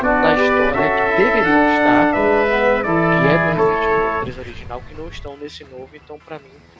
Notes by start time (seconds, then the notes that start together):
0.00 B3 D4 F#4 D5
0.36 G4 B4
0.73 C#4 F#4 A4 E5
1.09 E4
1.42 D4 F#5
2.12 G#3 B4 E5
2.48 B3
2.83 E3 E4 A4 D5
3.22 G#4
3.55 A3 A4 C#5